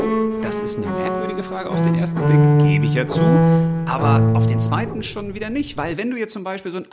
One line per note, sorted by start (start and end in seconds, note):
0.00 0.44 A3
0.44 0.86 G#3
0.86 1.73 F#3
1.73 2.18 E3
2.20 3.10 D3
3.15 4.00 E3
4.00 4.90 A2